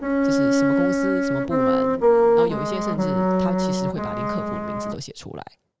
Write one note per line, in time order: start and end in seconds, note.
0.00 1.48 C#4
1.49 1.98 C4
2.00 2.48 A#3
2.48 2.96 G#3
2.96 3.94 F#3
3.96 4.94 G#3